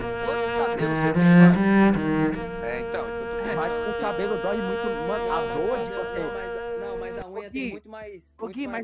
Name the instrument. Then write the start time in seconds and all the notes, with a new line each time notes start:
cello
0.00 A#3
0.79 D#3
1.15 F3
1.55 G3
1.94 D#3
2.34 A#3